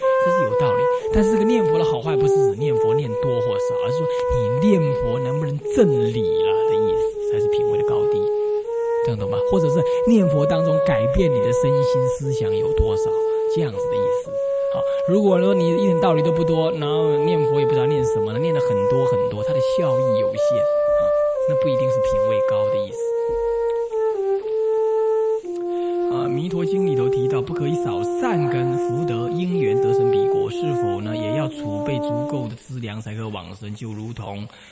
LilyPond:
\new Staff \with { instrumentName = "horn" } { \time 4/4 \tempo 4 = 59 c''8 b'8 a'4 g'8 a'8 b'4~ | b'4. gis'8 a'4 gis'4~ | gis'8 ais'8 b'4 cis''4 b'4 | a'4. b'8 cis''4 b'4~ |
b'8 a'4. b'4 c''4 | d''4 c''4. ais'4 a'16 g'16 | a'4 f'4 g'4 f'4~ | f'4 g'4 f'8 dis'8 d'4 | }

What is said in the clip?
这是有道理。但是这个念佛的好坏不是指念佛念多或少，而是说你念佛能不能正理了的意思，才是品位的高低。这样懂吧？或者是念佛当中改变你的身心思想有多少？这样子的意思。好，如果说你一点道理都不多，然后念佛也不知道念什么，念的很多很多，它的效益有限啊，那不一定是品位高的意思。啊，《弥陀经》里头提到，不可以少善根福德因缘得生彼国，是否呢？也要储备足够的资粮，才可往生，就如同。